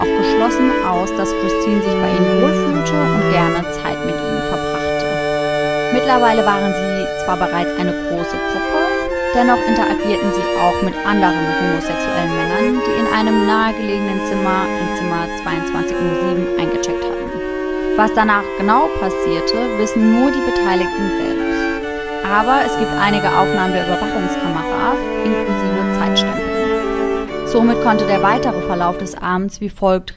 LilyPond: <<
  \new Staff \with { instrumentName = "violin" } { \time 4/4 \tempo 4 = 66 a'8 b'8 cis''4 d''4 e''4 | fis''1~ | fis''4 g''4 a''4 ais''4 | g''4 gis''4 ais''4 gis''4~ |
gis''2~ gis''16 ais''4.~ ais''16~ | ais''2 a''4. g''8 | fis''1 | e''2 d''2 | }
  \new Staff \with { instrumentName = "violin" } { \time 4/4 e'4 a'2 b'8 cis''8 | d''1~ | d''4. c''4. d''4 | ais'4 dis''8 cis''16 c''16 cis''8 ais'8 c''4~ |
c''4 cis''2. | c''2. a'4~ | a'2. b'4~ | b'4 a'8 g'8 fis'2 | }
  \new Staff \with { instrumentName = "viola" } { \time 4/4 cis'8 d'8 e'4 fis'4 g'4 | a'1~ | a'4 g'4 f'2 | dis'4. gis'4 g'8 dis'4~ |
dis'4 f'2 fis'4 | g'2 f'4 e'4 | d'1~ | d'4 cis'4 a2 | }
  \new Staff \with { instrumentName = "cello" } { \time 4/4 a2 fis4 e4 | d1 | d'4 e'4 f'8 dis'8 ais4 | dis'8 cis'8 c'8 ais16 gis16 dis'4 gis4~ |
gis4 cis'8 c'8 ais4 dis'4 | e'2 f'4 cis'4 | d'4 d4 d'8 cis'8 b8 a8 | g4 a4 d2 | }
>>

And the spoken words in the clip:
auch geschlossen aus, dass Christine sich bei ihnen wohlfühlte und gerne Zeit mit ihnen verbrachte. Mittlerweile waren sie zwar bereits eine große Gruppe, dennoch interagierten sie auch mit anderen homosexuellen Männern, die in einem nahegelegenen Zimmer in Zimmer 2207 eingecheckt hatten. Was danach genau passierte, wissen nur die Beteiligten selbst. Aber es gibt einige Aufnahmen der Überwachungskameras inklusive Zeitstempeln. Somit konnte der weitere Verlauf des Abends wie folgt